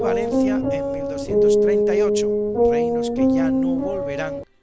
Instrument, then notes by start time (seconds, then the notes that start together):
tuba
0.00 A#3
0.31 C4
0.63 C#4
1.29 G#3
2.55 A#3
3.16 C4
3.79 C#4